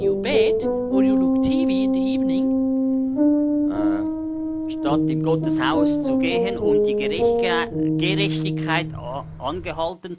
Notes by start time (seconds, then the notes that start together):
0.00 G3
0.31 A3
0.62 B3
0.90 C4
3.16 D4
3.74 D#4
4.87 D#3
5.42 D#4
5.74 D4
6.03 C4
6.30 A#3
6.59 G#3
7.17 A#3
7.71 D#3